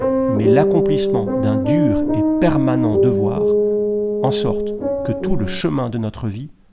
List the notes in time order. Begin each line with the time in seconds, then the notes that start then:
0.00 C4
0.42 G3
1.27 C4
1.64 D4
2.08 D#4
2.92 G3
3.33 G#3
4.81 C#4
5.21 F#3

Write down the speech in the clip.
mais l'accomplissement d'un dur et permanent devoir, en sorte que tout le chemin de notre vie